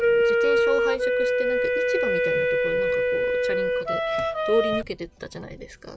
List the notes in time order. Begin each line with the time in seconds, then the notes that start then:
0.00 A#4
0.97 B4
3.85 E5
4.33 D#5